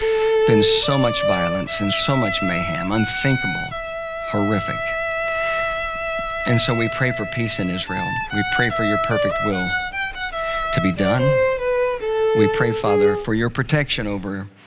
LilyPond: \new Staff \with { instrumentName = "violin" } { \time 4/4 \tempo 4 = 145 a'2 d''2 | e''2. fis''4~ | fis''4 e''2.~ | e''1~ |
e''2. a''4 | fis''4 e''4 d''8 e''8 fis''4 | g''8 fis''8 e''4. d''8 c''4 | b'4 a'2 gis'4 | }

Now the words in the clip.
Been so much violence and so much mayhem, unthinkable, horrific. And so we pray for peace in Israel. We pray for your perfect will to be done. We pray, Father, for your protection over